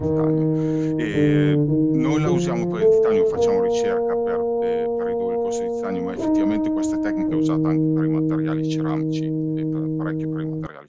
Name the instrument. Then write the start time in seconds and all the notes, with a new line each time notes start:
tuba
0.00 D#3
1.13 D3
1.67 D#3
2.24 F3
2.79 A3
3.35 A#3
6.19 D#4
7.28 D#3